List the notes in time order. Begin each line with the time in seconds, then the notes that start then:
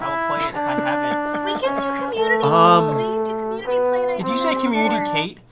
0.00 E4
0.54 D4
1.64 C#4
2.15 A3
3.65 B3
4.22 C4
4.73 D4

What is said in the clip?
I will play it if I have it. we can do community. Um, we can do community play nights. Did you say community, Discord. Kate?